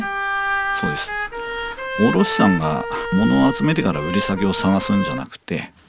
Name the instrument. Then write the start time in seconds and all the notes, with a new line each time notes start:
oboe
0.00 G4
1.06 G#4
1.31 A#4
1.77 C5
2.17 A4
2.61 A#4
3.92 C5
4.35 A#4
4.77 C5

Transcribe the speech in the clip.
はい、そうです卸さんが物を集めてから売り先を探すんじゃなくて